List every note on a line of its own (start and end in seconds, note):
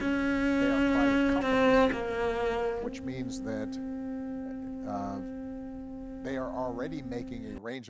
0.00 1.42 C#4
1.42 1.89 C4
1.91 2.85 A#3
2.85 7.58 C4